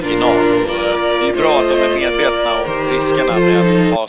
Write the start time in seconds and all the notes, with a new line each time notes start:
0.00 A#2 D4 F4 A#4
0.66 A#3 F4 A#4 D5
1.34 A3 C5 D#5
1.98 A#3 A#4 D5
2.65 D#3 G4 C5
3.28 F3 F4 A4
3.62 D#4